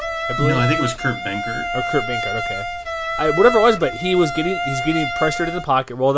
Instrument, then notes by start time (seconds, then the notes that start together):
violin
0.00 E5
0.98 F5
2.85 E5
3.81 F5